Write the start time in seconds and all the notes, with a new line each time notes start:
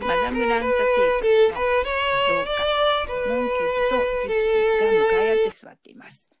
0.01 B4
0.34 A#4
0.61 B4
1.21 A4
1.54 B4
1.84 C#5
2.45 D5
3.07 B4
4.27 A4